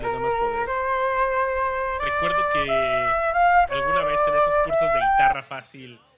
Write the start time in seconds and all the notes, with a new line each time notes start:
0.02 A#4
0.67 C5
1.99 D5
2.67 E5
3.33 F5
3.68 C#5
4.00 D5
4.68 E5
5.00 G5